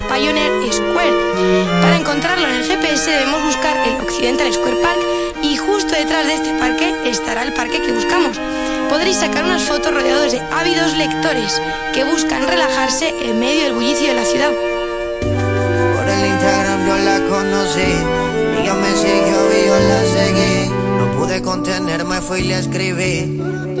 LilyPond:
<<
  \new Staff \with { instrumentName = "violin" } { \time 4/4 \tempo 4 = 90 dis''4 d''4 dis''8 f''8 fis''4 | g''4 a''4 ais''2 | g''2. gis''8 ais''8~ | ais''8 gis''2. g''8~ |
g''2~ g''8 a''4 ais''8~ | ais''2. g''4~ | g''2 fis''2 | e''8 d''8 c''4 d''4 b'4 | }
  \new Staff \with { instrumentName = "violin" } { \time 4/4 b'4 ais'4. d''8 dis''4~ | dis''2 d''2 | ais'1~ | ais'8 dis''2 d''4 ais'8~ |
ais'2~ ais'8 c''4 d''8~ | d''1 | c''4 ais'8 a'4. b'8 a'8 | b'4 a'2 g'4 | }
  \new Staff \with { instrumentName = "viola" } { \time 4/4 gis'8 fis'8 f'4 fis'8 gis'8 ais'4~ | ais'4 c''4 f'2 | dis'2.~ dis'8 f'8~ | f'8 dis'4 c'4 f'4 dis'8~ |
dis'2.~ dis'8 f'8~ | f'2. g'8 f'8 | dis'4 e'4 d'2 | e'2 d'2 | }
  \new Staff \with { instrumentName = "cello" } { \time 4/4 gis2 fis8 f8 dis8 dis'8~ | dis'8 d'8 c'4 ais2 | dis'2.~ dis'8 d'8~ | d'8 c'4 gis4 ais4 dis8~ |
dis4. dis'4 c'4 ais8~ | ais2. b4 | c'4 cis'4 d'8 cis'8 b8 a8 | gis4 a8 g8 fis4 g4 | }
>>